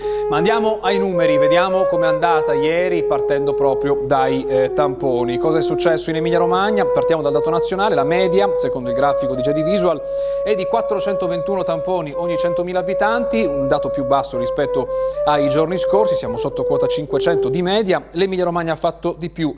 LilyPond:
\new Staff \with { instrumentName = "horn" } { \time 4/4 \tempo 4 = 109 gis'4. ais'8 c''4 cis''8 c''8 | ais'4 gis'2~ gis'8 ais'8 | gis'8 fis'8 f'2 ais'4 | b'4 ais'4 b'2 |
cis''4 dis''4 cis''2~ | cis''2 c''4 cis''4~ | cis''2 c''8 b'8 c''8 d''8~ | d''8 c''4 b'16 a'16 b'4 g'4 | }